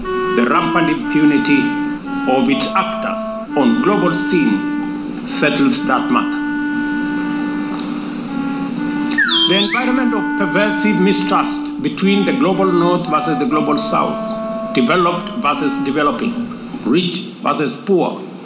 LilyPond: \new Staff \with { instrumentName = "clarinet" } { \time 4/4 \tempo 4 = 120 fis'4 e'4 d'2 | cis'4 a2 d'4~ | d'2~ d'8 cis'4 d'8~ | d'1~ |
d'8 cis'4 d'4 e'4 d'8~ | d'1 | cis'4 d'4 b4 a4~ | a2 gis4 cis'4 | }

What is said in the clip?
the rampant impunity of its actors on global scene settles that matter. The environment of pervasive mistrust between the global north versus the global south, developed versus developing, rich versus poor,